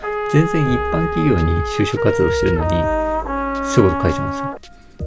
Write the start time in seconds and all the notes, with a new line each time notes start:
0.02 G#4
1.96 A#4
2.59 D#4
3.26 C#4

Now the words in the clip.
全然一般企業に就職活動してるのに、そういうこと書いちゃうんですよ。